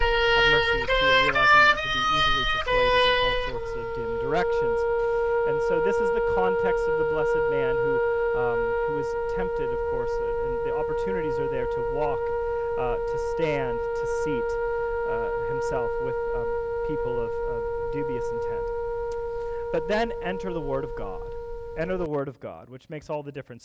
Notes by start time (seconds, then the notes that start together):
0.00 A#4
0.87 C5
1.34 D5
1.76 D#5
2.66 B4
3.52 A#4